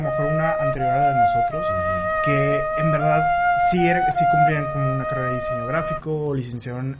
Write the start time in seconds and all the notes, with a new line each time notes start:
0.00 D#5
0.77 F5
1.50 D#5
2.98 F5
3.75 F#5
4.14 F5
4.50 D#5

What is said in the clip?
mejor una anterior a la de nosotros, que en verdad sí, sí cumplían como una carrera de diseño gráfico o licenciado en